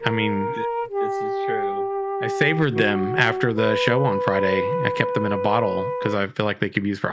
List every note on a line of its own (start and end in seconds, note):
0.00 0.88 A#4
0.88 2.64 G4
2.68 3.54 F#4
3.54 6.18 B4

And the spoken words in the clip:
I mean, this is true. I savored them after the show on Friday. I kept them in a bottle because I feel like they could be used for